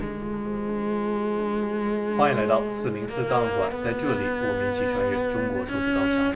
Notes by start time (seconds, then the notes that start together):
0.00 G#3
3.08 A#3
3.71 B3
5.69 C#4